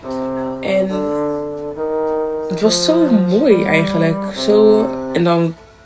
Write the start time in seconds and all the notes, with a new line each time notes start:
0.02 C3
0.88 D3
1.75 D#3
2.62 F3
3.48 G3
4.34 C3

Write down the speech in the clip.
En het was zo mooi eigenlijk. Zo, en dan